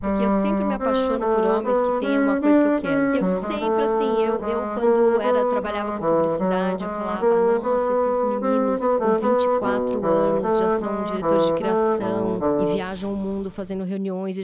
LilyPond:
\new Staff \with { instrumentName = "bassoon" } { \time 4/4 \tempo 4 = 150 g2 c'4 a4 | b4 cis'4 d'4 cis'4 | fis8 gis8 a2 gis4 | ais4 b4 gis4 e4 |
fis4 gis4 ais4 b4~ | b4 c'4 b8 a8 b4 | b,4 e4 a4 gis4 | e4 a4 a,4 d4 | }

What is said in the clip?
Porque eu sempre me apaixono por homens que tenham uma coisa que eu quero. Eu sempre, assim, eu, eu quando era, trabalhava com publicidade, eu falava, nossa, esses meninos com 24 anos já são diretores de criação e viajam o mundo fazendo reuniões e